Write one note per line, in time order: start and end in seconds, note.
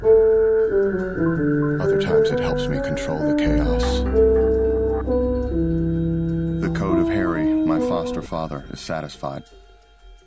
0.02 0.70 A3
0.70 0.91 G3
0.91 1.14 F#3
1.17 1.36 E3
1.36 1.82 D3
1.82 2.05 G3
2.08 2.29 A3
2.29 2.73 B3
2.73 3.19 C#4
3.19 3.64 D4
3.64 4.10 B3
4.12 5.03 A3
5.07 5.50 B3
5.50 6.87 E3
6.88 7.33 E4
7.33 7.76 D#4
7.76 8.22 B3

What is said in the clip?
Other times it helps me control the chaos. The code of Harry, my foster father, is satisfied.